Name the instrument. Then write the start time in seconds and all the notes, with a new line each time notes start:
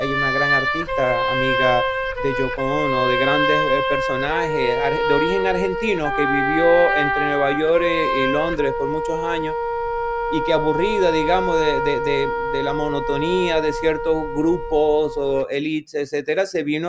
oboe
0.00 D5
0.87 C5
2.15 B4
2.57 C5
4.29 A#4
6.03 G4
7.73 C5
8.57 A#4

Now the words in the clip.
Ella es una gran artista, amiga de Yoko Ono, de grandes eh, personajes de origen argentino que vivió entre Nueva York y Londres por muchos años y que aburrida, digamos, de, la monotonía de ciertos grupos o elites, etcétera, se vino